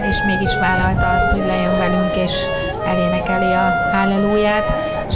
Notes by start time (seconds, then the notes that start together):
0.00 G#5
0.43 F#5
0.96 F5
1.36 D#5
2.29 C#5
2.78 D#5
3.25 F5
4.13 D#5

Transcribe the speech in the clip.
és mégis vállalta azt, hogy lejön velünk, és elénekeli a halleluját, és